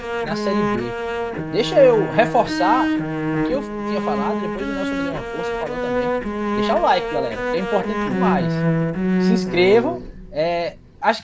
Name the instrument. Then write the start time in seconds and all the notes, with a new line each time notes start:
cello
0.00 A#3
0.29 G#3
0.79 A#3
1.37 D#3
2.47 D#4
2.99 D#3
3.51 G#3
4.59 C#4
5.17 A#3
5.67 B3
6.23 G#3
6.77 A#3
7.34 B3
7.57 A#3
7.84 G#3
8.11 F#3
8.40 E3
8.94 F#3
9.46 B2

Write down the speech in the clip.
na Série B. Deixa eu reforçar o que eu tinha falado, depois o Nelson me deu uma força, falou também. Deixar o like, galera, que é importante demais. se inscrevam. É, acho